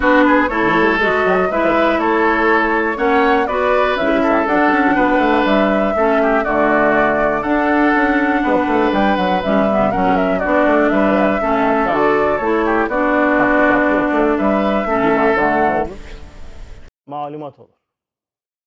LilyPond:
<<
  \new Staff \with { instrumentName = "flute" } { \time 4/4 \tempo 4 = 121 b'4 cis''4 dis''4 e''4 | cis''2 fis''4 d''4 | e''4 fis''2 e''4~ | e''4 d''2 fis''4~ |
fis''2 g''8 fis''8 e''4 | fis''8 e''8 d''4 e''2 | d''4 cis''4 d''2~ | d''4 e''2 fis''4 | }
  \new Staff \with { instrumentName = "oboe" } { \time 4/4 fis'8 gis'8 a'2 b'4 | a'2 cis''4 b'4~ | b'8 a'4. b'2 | a'8 g'8 fis'2 a'4~ |
a'4 b'2. | ais'4 fis'4 b'4 a'4~ | a'4. g'8 fis'2~ | fis'4 b'4 a'2 | }
  \new Staff \with { instrumentName = "clarinet" } { \time 4/4 d'4 e'4 fis'4 e'4~ | e'2 cis'4 fis'4 | e'4 d'2. | cis'4 a2 d'4~ |
d'2. cis'8 b8 | cis'4 d'2 cis'4 | fis'4 e'4 d'2~ | d'2 cis'4 a4 | }
  \new Staff \with { instrumentName = "bassoon" } { \time 4/4 b4 a4 gis8 fis8 gis4 | a2 ais4 b4 | cis'4 d'8 cis'8 b8 a8 g4 | a4 d2 d'4 |
cis'4 b8 a8 g8 fis8 g4 | fis4 b8 a8 g4 a4 | d4 a4 b2~ | b8 a8 g4 a4 d4 | }
>>